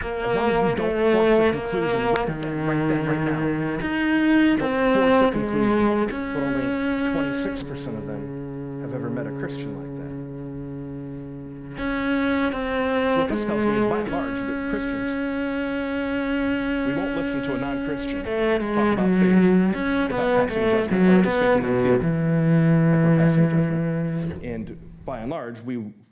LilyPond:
\new Staff \with { instrumentName = "cello" } { \time 4/4 \tempo 4 = 79 ais4 a4 ais4 dis4~ | dis4 dis'4 c'4 gis4 | cis'2 cis2~ | cis2.~ cis8 cis'8~ |
cis'8 c'4 gis4 cis'4.~ | cis'1 | a8 gis8 fis4 cis'8 b8 a8 fis8 | b8 b,8 e2. | }